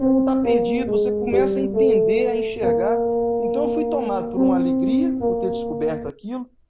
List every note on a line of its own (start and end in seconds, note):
0.00 0.43 C4
0.44 0.87 A#3
0.87 1.30 G#3
1.31 1.73 G3
1.73 2.60 A3
2.62 4.36 A#3
4.36 5.20 C4
5.20 6.07 A#3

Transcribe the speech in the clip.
Você não está perdido, você começa a entender, a enxergar. Então eu fui tomado por uma alegria por ter descoberto aquilo,